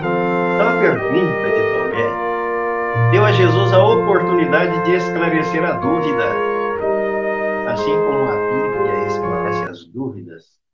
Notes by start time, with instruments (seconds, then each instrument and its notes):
0.00 tuba F3, trombone C4, horn A4, trumpet F5
0.95 tuba G3, trombone G4, horn A#4, trumpet D#5
1.46 tuba A3
1.91 tuba A#3, trombone F4, trumpet D5
2.94 tuba A#2
3.87 tuba F3, horn A4, trumpet C5
5.80 tuba A#3, horn A#4, trumpet C#5
6.29 tuba G#3
6.79 tuba G3, trombone D#4, trumpet D#5
7.74 tuba G#3, horn G#4, trumpet C5
8.71 tuba G3, trombone F4
9.22 tuba F3, trumpet C#5